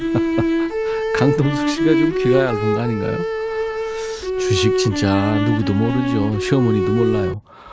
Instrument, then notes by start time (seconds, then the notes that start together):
viola
0.00 E4
0.70 A4
1.42 D4
1.76 E4
2.10 F#4
2.47 G#4
2.81 A4
4.22 F#4
4.90 D4
5.60 C#4
6.33 F#4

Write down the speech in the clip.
강동숙 씨가 좀 귀가 얇은 거 아닌가요? 주식 진짜 누구도 모르죠. 시어머니도 몰라요.